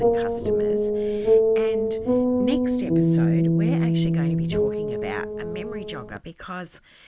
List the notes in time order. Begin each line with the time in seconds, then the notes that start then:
0.00 A#3
0.44 G#3
1.24 A3
2.05 B3
2.87 E3
4.51 G#3